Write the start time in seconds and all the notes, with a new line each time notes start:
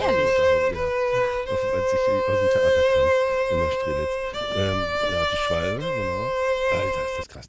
0.00 C5
0.74 B4
1.45 C5
4.33 D5
5.80 C5